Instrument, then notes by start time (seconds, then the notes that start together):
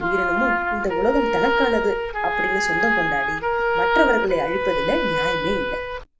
oboe
0.00 F4
0.89 A#4
2.13 G#4
3.41 A#4
4.29 B4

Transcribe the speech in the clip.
உயிரினமும் இந்த உலகம் தனக்கானது அப்படின்னு சொந்தம் கொண்டாடி மற்றவர்களை அழிப்பதில் நியாயமே இல்லை.